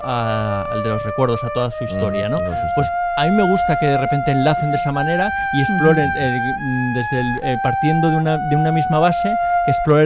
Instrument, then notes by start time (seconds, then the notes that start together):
flute
0.00 D5
1.68 D#5
2.49 F5
4.93 G5
6.56 G#5
7.41 G5
8.23 F#5
9.05 F5